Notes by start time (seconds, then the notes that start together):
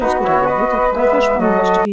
0.00 B3 D#4 F#4 B4
0.23 E4 C#5
0.43 F#4 B4 D#5
0.91 G#3 B3 E5
1.38 F#3 F#4 A4 D#5